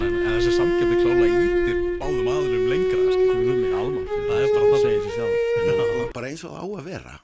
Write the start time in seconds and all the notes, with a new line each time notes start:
0.00 F4
2.02 F#4
4.06 G#4
5.08 A#4